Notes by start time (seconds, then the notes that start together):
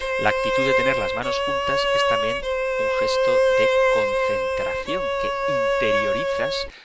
0.00 C5
1.22 C#5
2.42 C5
4.85 C#5